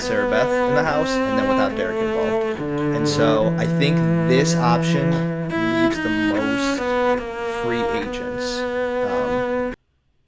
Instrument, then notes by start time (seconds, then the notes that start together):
cello
0.00 B3
0.89 C4
1.70 A3
2.58 D3
3.40 E3
5.50 E4
5.93 D#4
6.37 C#4
6.77 B3
7.18 A#3
8.03 B3